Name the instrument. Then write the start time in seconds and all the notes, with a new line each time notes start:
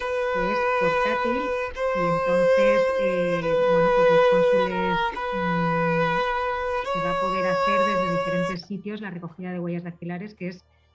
violin
0.00 B4
1.75 C5
3.41 B4
4.69 A#4
5.15 B4
6.84 C#5